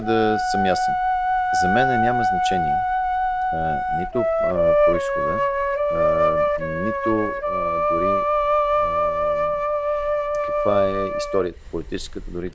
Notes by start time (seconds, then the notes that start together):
0.00 F#5
4.12 E5
4.54 D5
4.94 C#5
5.76 D5
6.59 C#5
7.41 D5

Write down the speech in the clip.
да съм ясен. За мен няма значение а, нито а, происхода, а, нито а, дори а, каква е историята политическата, дори